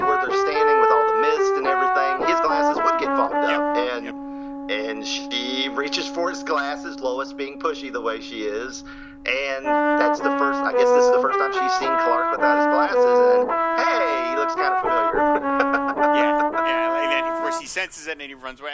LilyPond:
\new Staff \with { instrumentName = "trombone" } { \time 4/4 \tempo 4 = 109 fis'8 g'8 a'4. g'8 fis'4 | e'8 d'8 e'8 cis'8 d'4 cis'4~ | cis'1~ | cis'1~ |
cis'4. d'4 cis'4 b8~ | b8 g'8 fis'8 e'4 d'4 b8~ | b8 e'2 fis'8 e'8 d'8 | cis'4 d'4 e'2 | }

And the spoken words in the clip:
where they're standing with all the mist and everything his glasses would get fogged up Yep, and yep. and she reaches for his glasses lois being pushy the way she is and that's the first i guess this is the first time she's seen clark without his glasses and hey he looks kind of familiar yeah, yeah. And then, of course, he senses it and he runs away.